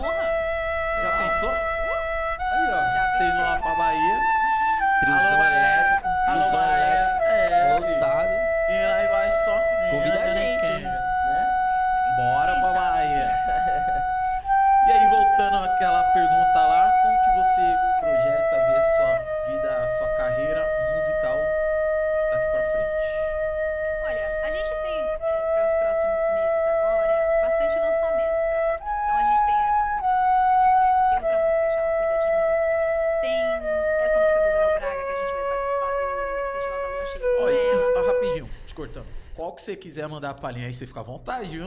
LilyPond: \new Staff \with { instrumentName = "flute" } { \time 4/4 \tempo 4 = 50 e''2 fis''4 a''4 | g''4 fis''4 e''16 f''16 e''4.~ | e''4 fis''2. | g''4 fis''2 e''4 |
dis''1~ | dis''4 e''2. | gis''4 fis''4 e''2 | dis''4 cis''2 b'4 | }